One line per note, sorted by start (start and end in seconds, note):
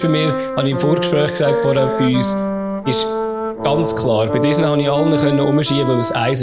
0.00 0.70 C4
0.71 1.41 F3
1.43 1.75 A#3
1.75 2.10 A3
2.12 2.82 G3
2.83 3.53 A3
3.56 4.26 A2
4.26 4.93 D3
4.93 5.63 D4
5.65 6.35 E4